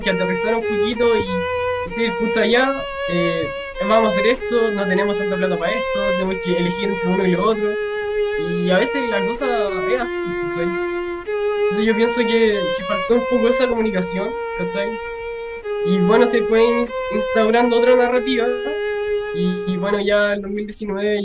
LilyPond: \new Staff \with { instrumentName = "violin" } { \time 4/4 \tempo 4 = 96 ais'4 gis'8 ais'8 b'4 ais'4 | cis''2 c''4 gis'4~ | gis'4 c''4 ais'2 | gis'2 ais'4 gis'8 fis'8 |
f'2 gis'4 ais'4 | c''8 cis''8 c''4 ais'2~ | ais'4 gis'4. cis''8 c''4 | ais'4 gis'2. | }